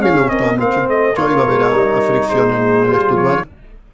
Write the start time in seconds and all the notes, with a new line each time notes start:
0.00 C#4 G#4 F5
0.28 C4 A#4 D#5
0.56 A#3 C4 C5 F5
0.88 A3 D#5
1.13 A#3 F4 A#4 C#5
1.45 G#3
1.72 G3 D#4
2.28 G#3 G#4 C5
2.87 G3 F4
3.12 F3 C#5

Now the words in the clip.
mí me gustaba mucho. Yo iba a ver a, Fricción en el Studbar.